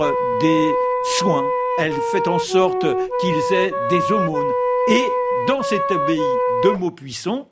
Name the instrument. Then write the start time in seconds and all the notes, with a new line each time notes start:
saxophone
0.00 B4
1.86 A#4
2.45 F#4
3.08 B4
3.68 C#5
4.31 B4
5.56 C#5
6.15 B4